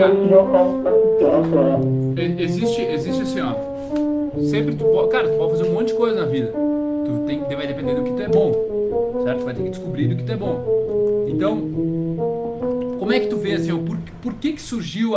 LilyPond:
\new Staff \with { instrumentName = "tuba" } { \time 4/4 \tempo 4 = 138 g4 c'4 a4 e4 | c4 f4 ais4 c'4 | cis'4 d'4 d4 a4~ | a2. d'4~ |
d'4 cis'4 b4 a4 | gis8 ais8 b4 fis4 b,4 | b8 a8 gis4 dis4 e4 | ais4 b4 gis4 e4 | }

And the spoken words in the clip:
Ca- isso de uma forma Existe, existe assim, ó. Sempre tu pode. Cara, tu pode fazer um monte de coisa na vida. Tu tem, vai depender do que tu é bom. Certo? Tu vai ter que descobrir do que tu é bom. Então, como é que tu vê assim, ó, por, por que que surgiu